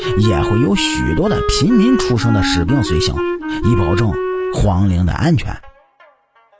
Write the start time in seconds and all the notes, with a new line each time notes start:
0.00 F#4
0.21 F4
0.72 D#4
1.21 G#4
1.66 F#4
2.17 C#4
2.65 D#4
2.84 F#4
3.13 F4
3.38 D#4
3.60 F4
4.07 F#4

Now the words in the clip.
也会有许多的平民出生的士兵随行，以保证皇陵的安全。